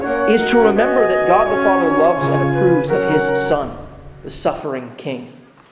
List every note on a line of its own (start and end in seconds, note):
0.00 0.38 A#3
0.00 0.37 C#4
0.00 0.36 C#5
0.00 0.74 F#5
0.37 0.56 D#4
0.37 2.16 F#4
0.37 0.73 A#4
0.58 0.73 C#4
0.73 1.44 B3
0.73 1.46 D#5
0.73 2.88 G#5
1.46 2.17 C#4
1.46 2.53 C#5
2.17 2.89 C#3
2.17 2.87 F4
2.53 2.87 B4
2.87 3.60 F#3
2.87 3.58 C#4
2.87 3.58 A#4
2.87 3.59 F#5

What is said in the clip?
is to remember that God the Father loves and approves of his Son, the suffering King.